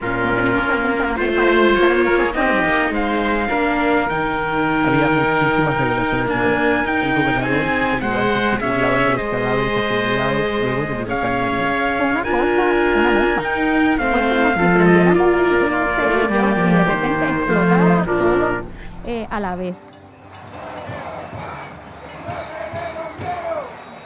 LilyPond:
<<
  \new Staff \with { instrumentName = "trumpet" } { \time 4/4 \tempo 4 = 103 ais'2 c''4 cis''4 | dis''4 f''2 g''4~ | g''2~ g''8. gis''4 g''16~ | g''8. gis''4 fis''4 e''4 dis''16~ |
dis''2. f''4~ | f''4 gis''2 g''4 | f''4. dis''8 d''2~ | d''4 c''2 ais'4 | }
  \new Staff \with { instrumentName = "oboe" } { \time 4/4 f'2 c''4. ais'16 gis'16 | g'4 c''4 ais'2~ | ais'1~ | ais'8. gis'4 c''4 cis''4 c''16~ |
c''2. cis''4~ | cis''4 ais'2. | c''4 a'4 ais'4 f'4 | g'2 f'8 dis'8 d'4 | }
  \new Staff \with { instrumentName = "viola" } { \time 4/4 cis'2 f'2 | dis'2 d'4 dis'4~ | dis'2~ dis'8. ais4 dis'16~ | dis'4.~ dis'16 gis'2~ gis'16~ |
gis'1~ | gis'4 f'2 dis'4 | c'4 f'2 ais4~ | ais2 a4 f4 | }
  \new Staff \with { instrumentName = "cello" } { \time 4/4 ais,4 ais4 a4 ais4 | c'8 ais8 gis4 ais4 dis4~ | dis4.~ dis16 dis'4 d'4 dis'16~ | dis'8. c'4 gis4 cis'4 gis16~ |
gis2. cis'4~ | cis'4 d'2 dis'4 | a4 f4 ais4. a8 | g8 f8 dis4 f4 ais,4 | }
>>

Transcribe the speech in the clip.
¿no tenemos algún cadáver para alimentar a nuestros cuervos? Había muchísimas revelaciones nuevas. El gobernador y sus ayudantes se burlaban de los cadáveres acumulados luego del huracán María. Fue una cosa, una bomba. Fue como si prendiéramos un, cerillo y de repente explotara todo eh, a la vez.